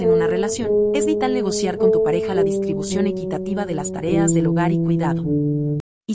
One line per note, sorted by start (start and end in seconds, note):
0.00 0.58 A3
0.62 1.77 G#3
1.77 2.33 A3
2.33 2.90 G3
2.90 4.05 F#3
4.08 5.23 E3
5.23 5.80 D3